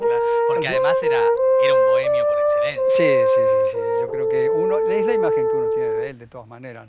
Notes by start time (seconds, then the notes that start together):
0.00 A#4
0.71 C5
1.02 A#4
1.36 C5
2.03 D5
2.75 C5
3.73 A#4
4.09 A4